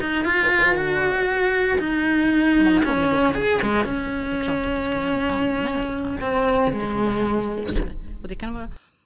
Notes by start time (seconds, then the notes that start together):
0.00 D#4
0.24 F4
0.75 F#4
1.78 D#4
2.84 C#4
3.34 G#4
3.62 G#3
3.84 C#4
6.20 C4
6.72 G#3